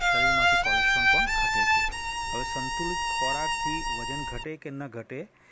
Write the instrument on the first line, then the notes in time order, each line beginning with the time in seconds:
violin
0.00 F5
0.63 G5
1.26 A5
1.91 A#5